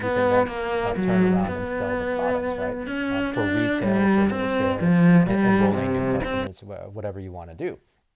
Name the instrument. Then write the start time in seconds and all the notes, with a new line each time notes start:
cello
0.02 B3
0.47 A#3
0.96 F#3
1.47 B3
2.87 C#4
3.34 D4
3.82 G3
4.30 C4
4.80 F3
5.26 G3
5.72 C3
6.24 C4